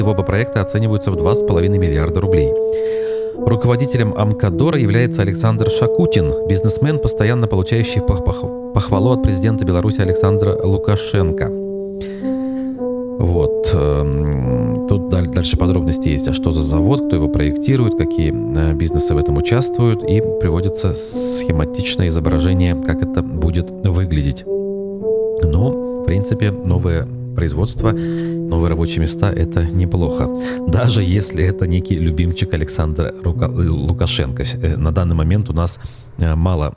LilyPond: \new Staff \with { instrumentName = "tuba" } { \time 4/4 \tempo 4 = 54 cis'4 gis4 a4 b4 | e4 a2 b4 | c'4 a4 g4 c'8 b8 | a4 b4 c'4 d'4 |
e'4 f'4 a4 b4 | c'4 fis4 g8 a8 b4 | b,4 e2 b4 | fis2 b,2 | }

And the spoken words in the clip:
в оба проекта оцениваются в 2,5 миллиарда рублей. Руководителем Амкадора является Александр Шакутин, бизнесмен, постоянно получающий похвалу от президента Беларуси Александра Лукашенко. Вот. Эм, тут дальше подробности есть, а что за завод, кто его проектирует, какие э, бизнесы в этом участвуют, и приводится схематичное изображение, как это будет выглядеть. Ну, в принципе, новое производство, новые рабочие места– это неплохо. Даже если это некий любимчик Александра Лукашенко. Э, на данный момент у нас э, мало